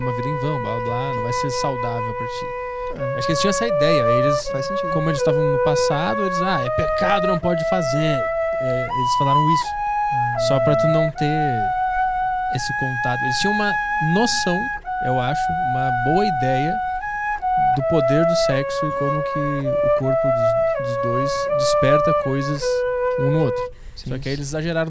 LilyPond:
\new Staff \with { instrumentName = "flute" } { \time 4/4 \tempo 4 = 81 b'1 | cis''4 d''4 cis''4 b'4 | cis''4 dis''4 e''2 | b''4 gis''4 e''4 fis''4~ |
fis''4 gis''2. | fis''2. gis''8 fis''8 | e''4 cis''4. d''8 e''4 | cis''4 d''4 cis''8 b'4. | }